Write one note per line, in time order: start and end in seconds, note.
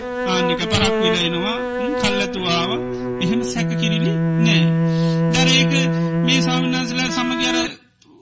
0.00 0.59 B3
0.60 1.18 A3
1.18 2.36 B3
2.39 3.55 B2
3.55 7.07 E3
7.07 7.66 E4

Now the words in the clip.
ආනෙක පරක් වෙලෙනවා කල්ලතුවාව එහෙම සැක කිරිලි නෑ. දර ඒක මේ සාමනාසල සමගර